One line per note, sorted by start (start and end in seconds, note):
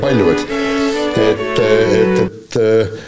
0.00 0.45 B3
0.00 0.47 D4
0.00 0.47 G#4
0.00 0.48 B4
0.47 0.93 C#4
0.47 0.92 C#4
0.47 1.12 A4
0.47 0.93 E5
0.92 1.37 B3
0.92 1.14 D4
0.92 1.36 D5
1.12 1.37 E4
1.12 1.34 G#4
1.36 1.60 A3
1.36 2.27 F#4
1.36 2.26 A4
1.36 1.81 C#5
1.60 1.83 G#3
1.83 2.28 F#3
1.83 2.28 B4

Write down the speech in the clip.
palju, eks. et, et, et